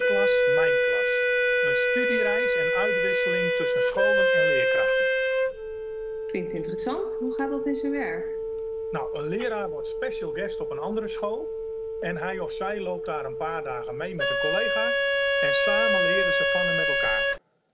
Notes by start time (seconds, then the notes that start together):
0.00 B4
3.95 C5
5.50 A4
14.19 C#5